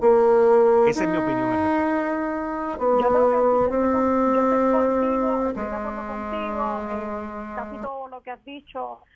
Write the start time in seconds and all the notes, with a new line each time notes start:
0.00 A#3
0.95 D#4
2.78 B3
3.69 C4
5.56 G#3